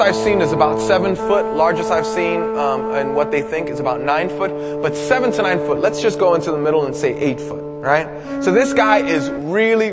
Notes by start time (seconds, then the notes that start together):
0.01 A2
1.16 A3
3.53 D3
8.22 C#4